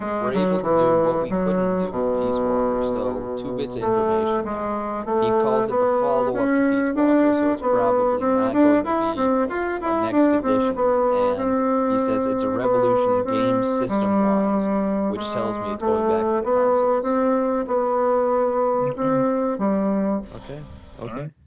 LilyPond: \new Staff \with { instrumentName = "bassoon" } { \time 4/4 \tempo 4 = 95 gis8 fis8 e4 fis4 b,4~ | b,2 a4 gis4 | a4 b4 cis'4 d'4 | b4 c'8 d'8 e'8 c'8 f'8 e'8 |
d'8 c'8 b4 c'2 | b4 c'4 g2 | gis4 a4 b4 c'4 | b2 c'4 g4 | }